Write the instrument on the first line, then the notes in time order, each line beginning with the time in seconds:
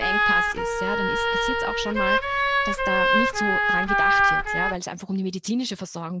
oboe
0.00 G#4
0.56 A#4
1.94 C5
2.21 C#5
2.77 C5
3.33 G#4
3.87 G4
4.45 G#4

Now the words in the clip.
Engpass ist, ja, dann ist passiert es auch schon mal, dass da nicht so dran gedacht wird, ja, weil es einfach um die medizinische Versorgung